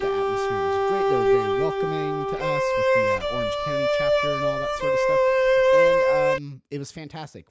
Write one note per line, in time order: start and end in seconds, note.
0.00 2.40 G4
2.40 3.20 C5
3.20 4.80 D5
4.80 6.38 C5